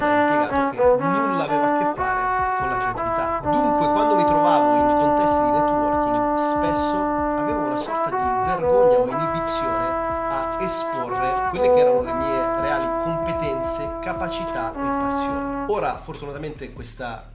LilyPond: \new Staff \with { instrumentName = "trombone" } { \time 4/4 \tempo 4 = 122 d'4 cis'8 b8 cis'4 d'4 | fis'2 e'4 d'4~ | d'1~ | d'1 |
e'8 fis'4 b4 e'4.~ | e'2~ e'8 fis'4 b8~ | b8 e'2.~ e'8~ | e'2 cis'2 | }